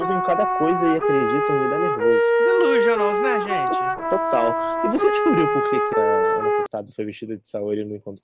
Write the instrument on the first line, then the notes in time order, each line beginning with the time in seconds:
trombone
0.00 F#4
1.00 G#4
1.99 A#4
2.96 G#4
3.48 F#4
3.97 E4
4.98 G#4
5.92 A4
6.41 G#4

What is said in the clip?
ouvem cada coisa e acreditam, me dá nervoso. Delusionals, né, gente? Total. E você descobriu por que, que a Ana Furtado foi vestida de Saori no encontro